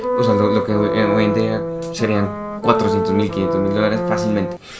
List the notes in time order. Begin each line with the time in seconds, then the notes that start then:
0.00 B3
0.67 E3
1.97 G#3
2.61 A3
3.27 E3
3.92 F3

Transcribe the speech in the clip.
O sea, lo, que hoy, hoy en día serían 400 mil, 500 mil dólares fácilmente.